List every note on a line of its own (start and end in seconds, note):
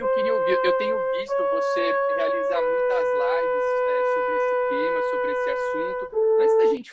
0.01 1.27 C5
1.27 2.55 C#5
2.55 6.09 B4
6.12 6.77 A4